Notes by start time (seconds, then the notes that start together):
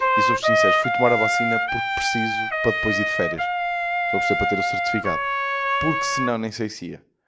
0.00 C5
0.42 D#5
0.83 F5
1.67 G5
2.51 D#5
3.38 F5
5.04 C#5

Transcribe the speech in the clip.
E sou-vos sincero, fui tomar a vacina porque preciso para depois ir de férias. Estou a perceber para ter o certificado. Porque senão nem sei se ia.